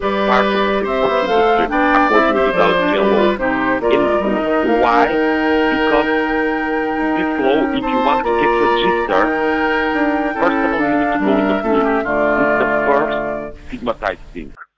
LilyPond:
<<
  \new Staff \with { instrumentName = "flute" } { \time 4/4 \tempo 4 = 142 d''2 e''4 f''4 | g''4 e''4 d''2 | c''4 d''4 dis''4 f''4 | g''1~ |
g''2~ g''8 a''4 ais''8~ | ais''4. g''2~ g''8~ | g''4. f''4 e''4.~ | e''8 d''2.~ d''8 | }
  \new Staff \with { instrumentName = "oboe" } { \time 4/4 b'2 c''2 | d''4. c''4. b'4 | g'4 ais'2.~ | ais'1~ |
ais'2~ ais'8 c''4 d''8~ | d''4. ais'2~ ais'8~ | ais'8 a'2 ais'4 a'8 | g'8 f'2.~ f'8 | }
  \new Staff \with { instrumentName = "clarinet" } { \time 4/4 g'2. a'4 | d'4 e'8 g'8 a'8 d'8 g'8 f'8 | dis'4 f'4 dis'4. d'8 | dis'1~ |
dis'2.~ dis'8 f'8~ | f'4. dis'2~ dis'8~ | dis'8 e'4 d'2 cis'8~ | cis'8 a2.~ a8 | }
  \new Staff \with { instrumentName = "bassoon" } { \time 4/4 g2 c'8 b8 a4 | b4 c'4 f4 g4 | c4 ais8 gis8 g8 dis8 ais4 | dis1~ |
dis8 dis'4 cis'4 c'4 ais8~ | ais4. dis2 d'8~ | d'8 cis'4 d'4 g4 a8~ | a8 d2.~ d8 | }
>>